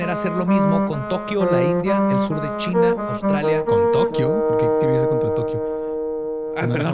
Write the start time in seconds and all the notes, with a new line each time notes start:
0.00 G#3
0.46 G3
0.90 G#3
1.38 F3
1.84 G3
2.29 G#3
2.72 A#3
2.96 G#3
3.21 G3
3.40 D#3
3.65 A#3
4.09 D#3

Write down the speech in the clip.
era hacer lo mismo con Tokio, la India, el sur de China, Australia. Con Tokio. ¿Por qué quería irse contra Tokio? Ah, ¿No perdón.